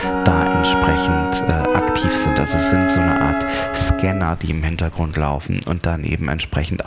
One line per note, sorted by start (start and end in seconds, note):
0.00 1.57 F#3
0.00 1.56 C#4
0.00 1.57 A#4
0.00 2.02 F#5
1.56 1.99 B3
1.56 2.44 D#4
1.56 1.80 B4
1.80 2.00 A4
1.99 2.44 C4
1.99 4.24 G#4
1.99 2.47 G#5
2.44 4.23 C#4
2.44 3.35 C#4
2.44 4.27 E5
3.35 4.25 C#3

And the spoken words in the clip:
da entsprechend äh, aktiv sind. Also es sind so eine Art Scanner, die im Hintergrund laufen und dann eben entsprechend